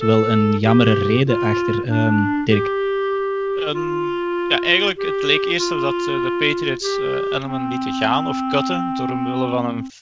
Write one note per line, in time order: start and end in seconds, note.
0.00 0.62 A4
0.62 1.24 G4
1.25 1.86 F4
1.86 2.48 D4
2.48 3.71 G4
3.71 4.95 F4
4.95 5.56 G4
5.56 6.80 F4
6.80 7.42 G4
7.44 9.90 C4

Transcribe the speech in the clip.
wel een jammere reden achter. Um, Dirk? Um, ja, eigenlijk, het leek eerst dat uh, de Patriots uh, Edelman lieten gaan of cutten door omwille van een